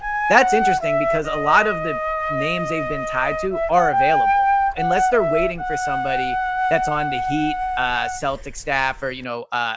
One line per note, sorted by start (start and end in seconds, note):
0.00 0.38 G#5
0.38 0.79 F#5
0.80 1.21 E5
1.23 3.49 D#5
3.50 3.70 E5
3.73 3.91 F#5
3.91 4.73 G5
4.75 5.11 F#5
5.11 5.52 E5
5.57 8.24 F#5